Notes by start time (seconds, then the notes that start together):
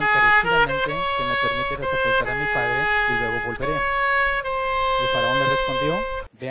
0.00 G#4
0.44 A#4
0.68 C5
0.88 C#5
1.81 C5
2.24 G#4
3.61 C#5
4.43 C5